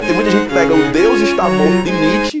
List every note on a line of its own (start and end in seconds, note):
0.00 0.46 G#3
0.00 0.47 D#4
0.00 0.48 C5
0.00 0.24 G#5
0.24 0.47 F#5
0.48 0.94 C#3
0.48 0.72 C#4
0.48 0.96 G#4
0.48 0.70 F5
0.70 0.94 D#4
0.70 0.93 F#5
0.94 1.40 C#4
0.94 1.39 F4
0.94 1.85 C#5
0.94 1.40 G#5
1.40 1.84 F#3
1.40 1.61 F#4
1.40 1.86 A#5
1.61 1.84 F4
1.84 2.30 G#3
1.84 2.30 D#4
1.84 2.30 C5
1.84 2.30 G#5